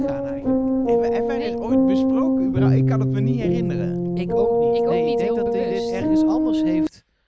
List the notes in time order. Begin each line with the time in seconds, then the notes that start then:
0.00 C#4
0.44 C4
0.85 A#3
1.69 C4
2.55 C3
3.42 F3
4.29 A#3
6.00 D#4